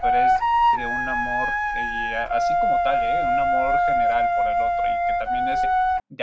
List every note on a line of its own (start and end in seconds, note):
0.00 0.38 F#5
0.40 0.77 A#5
0.77 2.27 G#5
2.28 5.24 F5
5.24 5.99 F#5